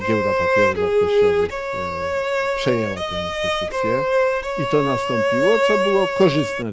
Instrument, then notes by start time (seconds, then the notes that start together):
violin
0.00 C5
0.75 G#4
1.49 C#5
2.96 D#5
3.71 C5
4.42 C#5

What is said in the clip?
giełda papierów wartościowych e, przejęła tę instytucję. I to nastąpiło, co było korzystne